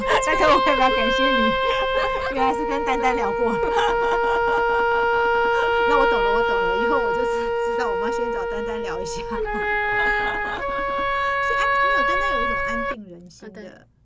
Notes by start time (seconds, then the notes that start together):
0.00 C5
2.36 A#4
9.44 G#4
10.59 C#5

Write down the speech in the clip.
那客户会比较感谢你，原来是跟丹丹聊过。那我懂了，我懂了，以后我就知知道我们要先找丹丹聊一下。所以安没有单单有一种安定人心的